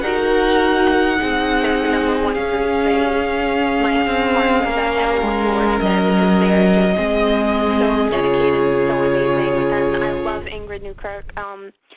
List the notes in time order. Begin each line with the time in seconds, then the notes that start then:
0.00 D#4 F#4 A#4 F#5
1.16 C4 D#4 G#4
2.34 C#4 F5
4.06 C4
4.63 A#3 A#4
5.22 G#3
5.79 F#3 D#5
6.95 G#3 C4 G#4
8.09 C#3 F4 C#5